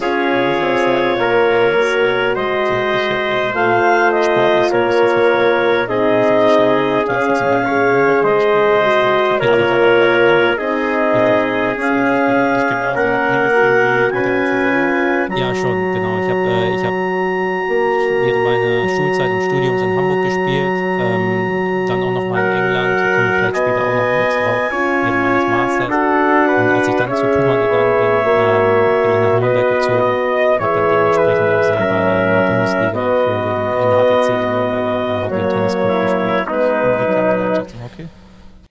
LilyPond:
<<
  \new Staff \with { instrumentName = "clarinet" } { \time 4/4 \tempo 4 = 51 cis''2 dis''4 f''8 dis''8 | cis''4 dis''4 f''4 dis''4 | cis''4 dis''4 f''4 fis''4 | gis''4 ais''2.~ |
ais''2. fis''4 | gis''2 fis''4 e''4~ | e''4 dis''4 e''2 | dis''2 cis''4 b'4 | }
  \new Staff \with { instrumentName = "trumpet" } { \time 4/4 gis'4 ais'4 c''2 | ais'4 gis'4. cis''8 c''4 | ais'4 gis'2 ais'4 | b'4 cis''2.~ |
cis''2. ais'4 | dis''4 cis''4 a'8 b'8 cis''4~ | cis''4 b'8 dis''8 cis''8 b'8 ais'4 | fis'2~ fis'8 e'8 dis'4 | }
  \new Staff \with { instrumentName = "horn" } { \time 4/4 f'4. fis'4. f'4~ | f'4 dis'4 cis'8 gis'4 fis'8 | f'4 dis'4 cis'4. fis'8~ | fis'8 f'8 fis'2.~ |
fis'1~ | fis'4 f'4 fis'4 gis'4 | fis'2 gis'4 cis'4 | b2 ais4 b8 dis'8 | }
  \new Staff \with { instrumentName = "bassoon" } { \time 4/4 cis'8 c'8 ais4 gis4 a4 | ais4 c'4 cis'4 gis4 | ais4 c'4 cis'4 ais4 | cis'4 fis2 ais4 |
fis1 | b4 cis'4 d'4 cis'8 b8 | ais4 b4 e4 fis4 | b2 fis4 gis8 fis8 | }
>>